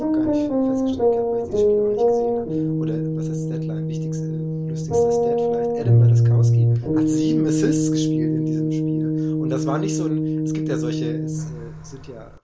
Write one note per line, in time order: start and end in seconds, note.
0.00 0.24 D#4
0.26 0.49 D4
0.49 0.97 C4
0.99 1.48 A#3
1.52 1.97 G#3
1.97 2.45 A#3
2.45 4.89 D#3
4.90 5.84 A#3
5.84 6.82 A#2
6.85 11.36 D#3